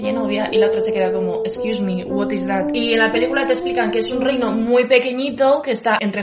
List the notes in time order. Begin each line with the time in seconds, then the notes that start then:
0.01 C4
0.51 A3
1.55 B3
2.08 C4
2.58 D4
3.11 E4
3.60 F4
4.12 C4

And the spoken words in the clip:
Genovia, y la otra se queda como, excuse me, what is that? Y en la película te explican que es un reino muy pequeñito que está entre